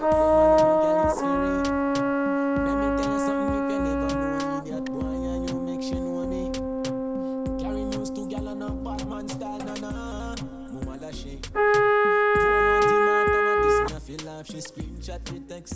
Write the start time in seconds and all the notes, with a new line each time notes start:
0.00 D#4
1.18 C#4
4.64 C4
11.55 G#4